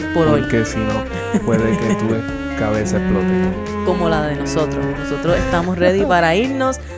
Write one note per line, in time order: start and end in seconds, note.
0.00 0.35 D#4
0.36 0.71 D4
0.72 1.07 C4
1.07 1.40 A#3
1.40 2.09 G#3
2.09 2.80 C#4
2.82 3.53 F#3
3.53 4.24 G#3
4.25 4.96 C#3
4.97 5.26 C#4
5.26 5.61 C4